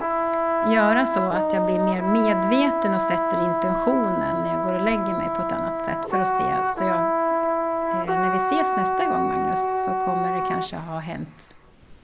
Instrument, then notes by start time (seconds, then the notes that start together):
trombone
0.00 E4
1.31 D#4
1.97 E4
6.11 F#4
6.76 E4
8.07 F#4